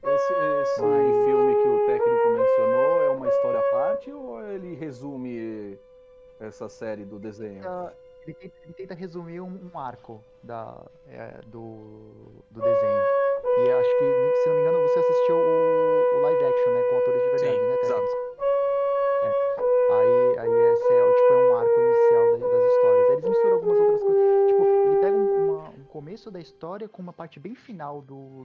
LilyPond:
\new Staff \with { instrumentName = "horn" } { \time 4/4 \tempo 4 = 75 cis''4 gis'4. ais'8 c''4 | cis''4 b'2.~ | b'1~ | b'2.~ b'8. cis''16~ |
cis''8. b'2.~ b'16~ | b'2. cis''4~ | cis''8 b'4 ais'8 b'4 ais'4 | b'4 ais'8 gis'8 g'2 | }